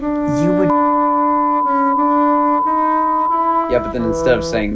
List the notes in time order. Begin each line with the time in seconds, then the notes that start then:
0.00 D4
1.63 C#4
1.96 D4
2.65 D#4
3.29 E4
3.97 E3